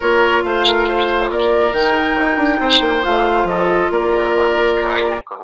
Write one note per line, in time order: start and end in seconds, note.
0.00 0.43 A#3
0.00 1.74 F4
0.00 0.42 A#4
0.00 0.42 C#5
0.42 1.30 A3
0.42 0.66 C5
0.42 1.29 F5
0.66 0.88 A#4
0.88 1.30 C5
1.30 1.72 A#3
1.30 2.60 A#4
1.30 1.73 D5
1.72 2.15 D#3
1.72 3.02 D#4
1.72 3.04 G5
2.18 2.37 D#4
2.37 2.59 D4
2.59 2.80 C4
2.59 3.47 C5
2.80 3.02 A#3
3.02 3.44 A3
3.02 5.19 F4
3.02 3.47 F5
3.44 3.87 F3
3.44 3.91 A4
3.44 3.90 D#5
3.90 5.21 A#3
3.90 5.21 A#4
3.90 5.21 D5